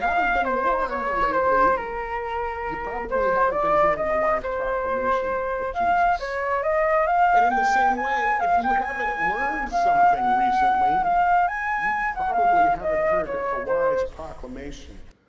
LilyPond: \new Staff \with { instrumentName = "flute" } { \time 4/4 \tempo 4 = 136 f''4 c''4 cis''4 c''4 | ais'2. c''4 | d''4 dis''4 c''2~ | c''4 f''4 cis''4 dis''4 |
f''4 g''4 gis''4 f''8 g''8 | gis''2 f''4 fis''4~ | fis''4 f''4 gis''4. fis''8 | f''4 dis''4 cis''4 c''4 | }